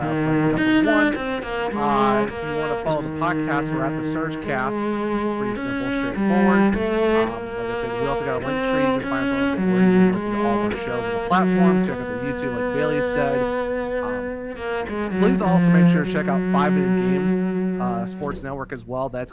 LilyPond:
\new Staff \with { instrumentName = "cello" } { \time 4/4 \tempo 4 = 105 dis4 dis'8 d'8 c'8 ais8 gis4 | ais4 dis2~ dis8. gis16~ | gis4.~ gis16 cis'4 g4 a16~ | a8. ais2 c'4 cis'16~ |
cis'8. fis4 gis4 ais4 fis16~ | fis8. b2.~ b16~ | b4. ais8 gis8 fis8 f4 | fis1 | }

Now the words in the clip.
out. It's like the number one. Uh, if you want to follow the podcast, we're at the Surgecast. Pretty simple, straightforward. Um, like I said, we also got a link tree. You can find us on where you can listen to all of our shows on the platform. Check out the YouTube, like Bailey said. Um, please also make sure to check out Five in a Game uh, Sports Network as well. That's